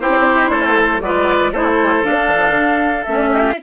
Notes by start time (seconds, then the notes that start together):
0.00 C4 E4 G4 C5
0.49 A3 A4
1.00 G#3 F4 B4 D5
1.52 A3 E4 A4 C5
2.03 D4 F5
3.04 A3 C#4 E5
3.31 G4